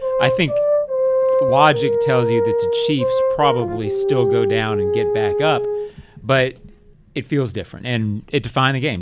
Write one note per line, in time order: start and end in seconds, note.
0.00 0.42 C5
0.47 0.88 D5
0.88 1.71 C5
1.71 2.97 A#4
2.97 3.39 C5
3.39 3.59 A#4
3.59 3.80 F4
3.82 4.64 G4
4.64 5.91 G#4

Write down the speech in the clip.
I think logic tells you that the Chiefs probably still go down and get back up, but it feels different and it defined the game.